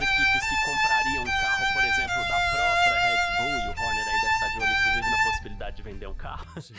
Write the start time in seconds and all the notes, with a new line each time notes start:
0.00 G5
0.41 A5
1.26 G5
2.07 F5
3.76 A5
4.59 G5
5.01 A5